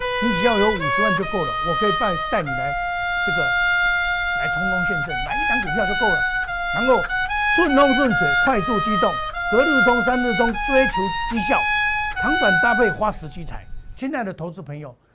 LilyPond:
\new Staff \with { instrumentName = "oboe" } { \time 4/4 \tempo 4 = 148 b'2 cis''4 dis''4~ | dis''2 f''2~ | f''1~ | f''8 fis''8 gis''4 fis''2 |
f''4. fis''8 gis''4 fis''4 | f''4 dis''2 f''4~ | f''4 fis''4 gis''4 ais''4 | gis''2 fis''2 | }